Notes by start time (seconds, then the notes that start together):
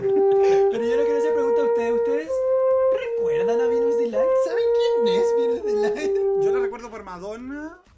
0.00 G4
0.74 A#4
2.26 C5
3.01 A#4
4.12 C5
4.49 A#4
5.60 G#4
5.99 G4